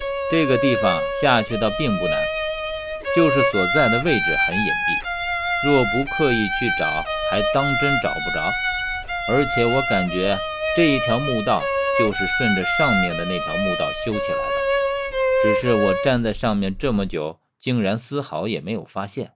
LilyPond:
\new Staff \with { instrumentName = "violin" } { \time 4/4 \tempo 4 = 119 cis''2. dis''4~ | dis''2 cis''4 f''4 | g''4 gis''4 f''2 | g''2 dis''4 f''4 |
fis''2 f''2 | dis''2. cis''4 | fis''4 f''4 dis''2 | cis''2 c''4 cis''4 | }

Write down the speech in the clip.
这个地方下去倒并不难，就是所在的位置很隐蔽，若不刻意去找，还当真找不着。而且我感觉这一条墓道就是顺着上面的那条墓道修起来的，只是我站在上面这么久，竟然丝毫也没有发现。